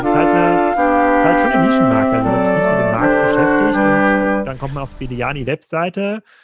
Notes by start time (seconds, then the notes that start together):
0.00 D4 F4 A4 F5
0.75 B3 D4 G4
1.48 C4 E5
2.23 F#3 A4 D5
2.60 A3
2.97 D3 D4 G4 C5
3.34 F#4
3.72 G3 G4 B4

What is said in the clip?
es ist halt eine ist halt schon eine Nischenmarke. Also wenn man sich nicht mit dem Markt beschäftigt und äh, dann kommt man auf Bediani Webseite,